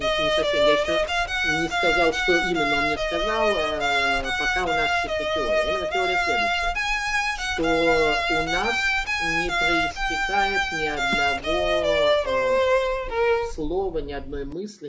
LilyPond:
\new Staff \with { instrumentName = "violin" } { \time 4/4 \tempo 4 = 142 dis''4 d''4 dis''8 f''8 fis''4 | f''4 fis''4 f''4 dis''4~ | dis''4 f''4 fis''4 f''4 | dis''2 f''2 |
gis''4. fis''8 f''2 | fis''8 g''4 gis''4 f''4 g''8~ | g''2 f''4 dis''4 | d''4 c''2 ais'4 | }